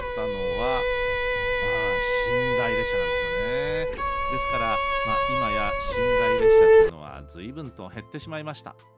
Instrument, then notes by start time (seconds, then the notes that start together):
viola
0.00 B4
3.97 C#5
5.92 B4
6.39 A4